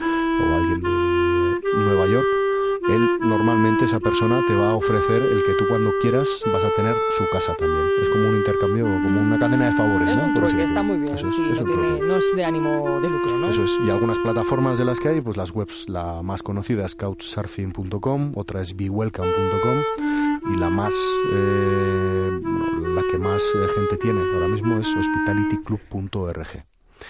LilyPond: \new Staff \with { instrumentName = "clarinet" } { \time 4/4 \tempo 4 = 75 e'4 f'4 g'4. f'8 | e'4 f'4 g'2 | a'4. g'4. d'4~ | d'2 e'8 f'8 g'8 e'8 |
f'2. e'4~ | e'1 | a'4 d'8 e'8 fis'2 | e'8 fis'8 gis'4 fis'8. e'16 dis'4 | }